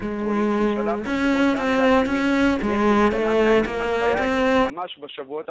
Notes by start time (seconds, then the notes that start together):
0.00 G#3
1.05 C#4
1.57 C4
2.06 C#4
2.62 G#3
3.12 A3
3.65 A#3
4.18 C4